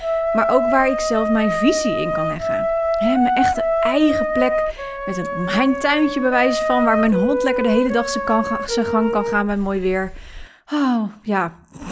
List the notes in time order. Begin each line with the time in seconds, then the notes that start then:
0.00 E5
0.78 D#5
2.38 E5
3.14 F#5
3.55 E5
3.92 D#5
4.76 C#5
6.30 D#5
7.11 B4
7.88 C#5
8.68 A#4